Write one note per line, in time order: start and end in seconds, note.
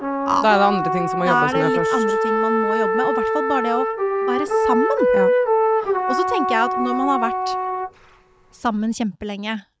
0.00 0.49 C#4
0.49 1.48 F#4
1.51 3.97 A4
3.97 4.47 G4
4.49 4.97 A4
4.97 5.46 B4
5.46 5.83 A4
5.85 5.94 G4
5.94 7.92 F#4